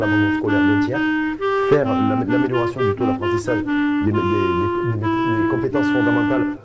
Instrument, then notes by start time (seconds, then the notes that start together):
clarinet
0.00 D#4
0.44 D4
0.90 D#4
1.38 G4
1.81 C4
2.25 D4
2.49 F4
2.75 G4
2.96 C4
3.19 F4
3.43 D#4
3.63 D4
4.10 F4
4.99 E4
5.71 D4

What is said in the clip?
l'abandon scolaire d'un tiers, faire l'amélioration du taux d'apprentissage des, des, des, compétences fondamentales